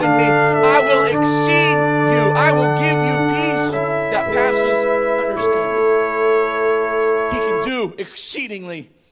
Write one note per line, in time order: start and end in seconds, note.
0.00 0.56 D3
0.00 0.83 D4
0.00 4.26 A4
0.00 0.53 F5
0.53 1.11 A3
0.53 1.08 E5
0.84 1.11 C#4
1.11 3.16 D3
1.11 3.72 D4
1.11 2.61 D5
2.61 3.71 F#5
3.16 3.69 D4
3.69 4.24 C#4
3.69 7.69 E4
3.69 5.35 E5
4.26 5.36 G#3
4.26 5.36 B4
5.35 7.69 A3
5.35 7.69 A4
5.35 7.69 C#5